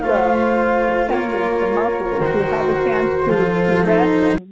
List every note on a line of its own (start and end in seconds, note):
0.00 1.11 A3
0.00 2.21 F4
0.00 1.09 C5
0.00 1.09 F5
1.09 2.19 A#3
1.09 3.27 A#4
1.09 2.20 C#5
2.19 3.28 D#3
2.19 3.29 F#4
2.19 4.38 C5
3.28 4.37 F3
3.28 3.84 F4
3.28 4.38 A4
3.84 4.38 D#4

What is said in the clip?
the the tendons, the muscles, to have a chance to to rest and